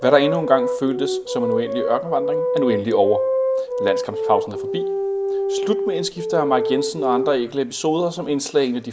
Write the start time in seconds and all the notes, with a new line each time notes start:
0.00 C#5
0.41 B4
0.83 F#4
1.25 B4
1.64 C#5
2.05 B4
2.88 C5
3.67 B4
4.08 A4
4.51 G4
6.16 A4
6.95 G4